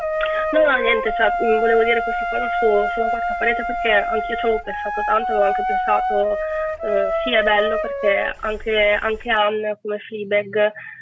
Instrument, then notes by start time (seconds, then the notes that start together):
flute
0.00 D#5
0.53 C5
1.04 F5
4.63 G#5
5.17 F#5
6.23 D#5
6.78 E5
7.30 D#5
7.82 C#5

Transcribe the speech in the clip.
No, no, niente, cioè, volevo dire questa cosa su, sulla quarta parete perché anch'io ci avevo pensato tanto, avevo anche pensato eh, sì, è bello perché anche, anche Anne come Fleabag eh,